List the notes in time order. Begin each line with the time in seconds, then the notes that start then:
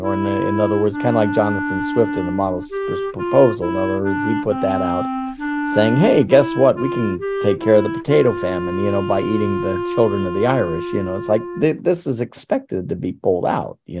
0.00 E4
0.89 D4
2.69 G4
3.15 F4
3.58 E4
4.01 D4
4.47 C4
5.36 D4
6.26 E4
6.73 F4
7.18 G4
7.57 E4
8.07 F4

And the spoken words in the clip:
Or in in other words, kind of like Jonathan Swift in the Modest Proposal. In other words, he put that out saying, "Hey, guess what? We can take care of the potato famine, you know, by eating the children of the Irish." You know, it's like th- this is expected to be pulled out, you